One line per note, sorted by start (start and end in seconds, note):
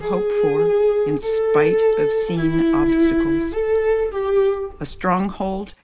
0.00 1.18 G#4
1.22 2.36 A4
2.36 3.52 E4
3.52 4.11 A4
4.11 4.70 G4